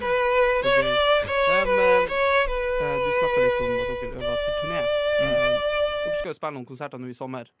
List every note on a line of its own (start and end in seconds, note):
0.00 0.62 B4
0.62 0.81 C#5
0.81 1.23 D5
1.27 1.65 C#5
1.65 2.06 B4
2.08 2.47 C#5
2.47 4.14 B4
4.20 6.24 D5